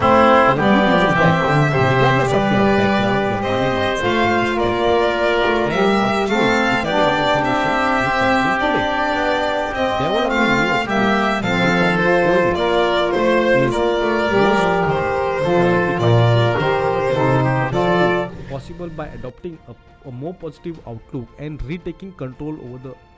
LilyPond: <<
  \new Staff \with { instrumentName = "violin" } { \time 4/4 \tempo 4 = 105 c''4 d''4 e''2 | d''2 dis''4 f''4 | d''2 e''4 f''4 | d''4 e''2 d''4~ |
d''4 dis''4 f''4 e''4 | f''4 c''4 d''4 c''4 | d''2 c''2 | d''4 c''2 d''4 | }
  \new Staff \with { instrumentName = "oboe" } { \time 4/4 e'4 g'2 c''4 | b'2 c''2 | ais'2. a'4 | g'1~ |
g'2 f'4 g'4 | a'2 ais'4 c''4 | ais'2. a'4 | ais'2 a'8 g'8 a'4 | }
  \new Staff \with { instrumentName = "saxophone" } { \time 4/4 c'4 b4 c'4 g'4~ | g'2. f'4~ | f'2 g'4 c'4 | d'2 c'4 d'4~ |
d'4 c'2 ais4 | c'4 f'2.~ | f'4 g'2 f'4~ | f'4 g'4 dis'4 f'4 | }
  \new Staff \with { instrumentName = "double bass" } { \time 4/4 a4 g8 f8 e8 d8 c4 | g2 c'4 a4 | ais4. a8 g4 a4 | b4 c'2. |
b4 c'4 a4 g4 | f2 ais4 a4 | ais8 a8 g8 f8 dis4 f4 | ais,4 dis4 c4 f4 | }
>>